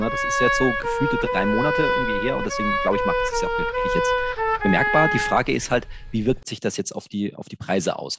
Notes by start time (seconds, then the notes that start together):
0.00 C#5
0.83 A#4
1.24 B4
2.48 C#5
2.91 B4
3.31 A#4
3.72 B4
4.36 A4
4.60 G#4